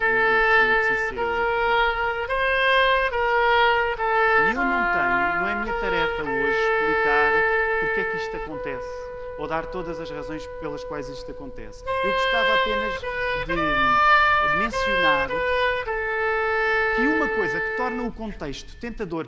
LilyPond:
\new Staff \with { instrumentName = "oboe" } { \time 4/4 \tempo 4 = 106 a'2 ais'2 | c''4. ais'4. a'4 | f'2 ais'4 a'4~ | a'2. b'4~ |
b'1~ | b'4 c''2 b'8. c''16 | d''2 c''4 b'4 | a'1 | }